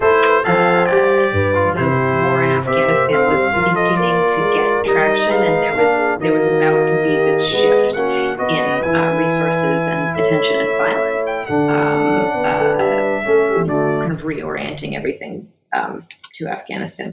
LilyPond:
<<
  \new Staff \with { instrumentName = "trumpet" } { \time 4/4 \tempo 4 = 136 c''4 f''4 d''2 | c''2 e''4 f''4~ | f''8 dis''8 d''2 dis''4 | f''2 dis''2~ |
dis''2 fis''4 dis''4 | gis''2. e''4~ | e''4. g''8 fis''2~ | fis''4 e''2 d''4 | }
  \new Staff \with { instrumentName = "horn" } { \time 4/4 a'8 b'8 c''2 b'4 | g'2 c''2 | ais'8 a'8 ais'2. | b'4 ais'8 gis'8 fis'2 |
g'4 gis'4 fis'4 b'4~ | b'2. cis''4~ | cis''2 a'2 | b'2 a'8 g'8 fis'4 | }
  \new Staff \with { instrumentName = "trombone" } { \time 4/4 e'4 a'4 g'4. f'8 | e'2 g'4 c'4 | f'2. dis'4~ | dis'4 d'4 ais2~ |
ais4 b4 cis'4 fis'4 | e'1~ | e'2 d'2~ | d'2 cis'4 a4 | }
  \new Staff \with { instrumentName = "tuba" } { \time 4/4 a4 f4 g4 g,4 | c2 c'8 ais8 a8 g8 | f4 ais4 gis4 g4 | gis4 ais4 dis2~ |
dis4 gis4 ais4 b4 | e2. a4~ | a2 d4 d'8 cis'8 | b8 a8 g4 a4 d4 | }
>>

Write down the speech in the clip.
uh, the war in Afghanistan was beginning to get traction, and there was there was about to be this shift in uh, resources and attention and violence, um, uh, kind of reorienting everything um, to Afghanistan.